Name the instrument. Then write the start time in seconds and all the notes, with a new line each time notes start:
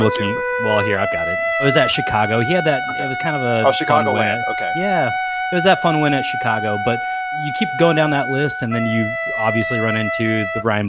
trumpet
0.00 B4
0.96 E5
1.94 F#5
8.70 E5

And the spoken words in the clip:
looking. To. Well, here I've got it. It was at Chicago. He had that. Okay. It was kind of a oh Chicagoland. Okay. Yeah, it was that fun win at Chicago. But you keep going down that list, and then you obviously run into the Ryan